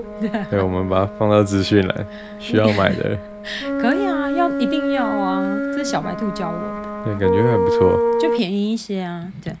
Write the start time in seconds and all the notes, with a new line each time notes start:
0.00 G#3
3.59 C#4
6.01 G#3
7.21 A#3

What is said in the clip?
对，对，我们把它放到资讯栏，需要买的。可以啊，要一定要啊！这是小白兔教我的。对，感觉还不错。就便宜一些啊，对。